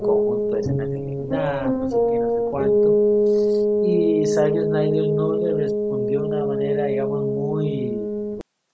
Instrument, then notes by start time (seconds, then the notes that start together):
tuba
0.00 G#3
0.65 C#3
1.30 C#4
1.62 C4
1.91 A#3
2.58 G#3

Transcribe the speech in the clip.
conjunto de escenas eliminadas, no sé qué, no sé cuánto. Y Zack Snyder no le respondió de una manera, digamos, muy,